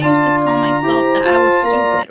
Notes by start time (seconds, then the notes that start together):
0.00 D4 F4 D5 A5
0.45 A#5
0.82 E4 G4 C5
1.24 F4 A5
1.62 A#3 D5 A#5